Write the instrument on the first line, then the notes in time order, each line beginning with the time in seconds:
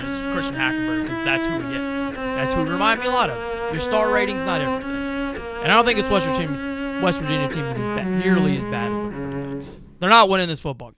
cello
0.00 C#4
0.53 D#4
1.07 E4
1.60 C#4
2.15 C4
2.67 C#4
2.95 B3
3.21 A#3
3.76 B3
4.27 C4
4.81 C#4
5.36 A#3
5.91 C4
6.44 C#4
7.23 C4
7.53 A#3
7.75 G#3
8.01 F#3
8.58 G#3
9.11 C#3